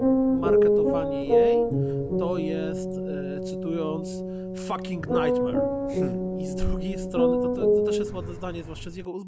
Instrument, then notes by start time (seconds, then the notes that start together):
tuba
0.00 C4
0.43 G#3
0.84 C#4
1.29 A#3
1.70 C#3
2.10 F#3
5.10 B3
5.53 C#4
5.94 F#3
7.15 B3
7.60 G#3